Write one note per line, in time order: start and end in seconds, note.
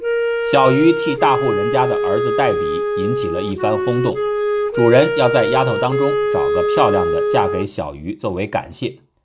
0.00 1.17 A#4
1.17 3.52 G#4
3.56 4.12 F#4
4.12 4.71 G#4
4.71 5.89 A#4
5.89 7.65 G#4